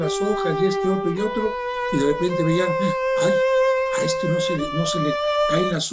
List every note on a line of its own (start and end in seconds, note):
0.00 1.15 G4
1.17 2.28 B4
2.28 4.58 C5
4.58 5.73 D5